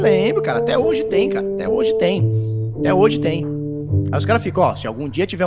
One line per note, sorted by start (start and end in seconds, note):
0.00 0.52 A3
0.52 0.80 A#3
0.81 1.09 A3
1.10 1.65 G3
1.65 2.17 A3
2.17 2.73 A2
2.77 3.88 D3
3.89 4.44 G2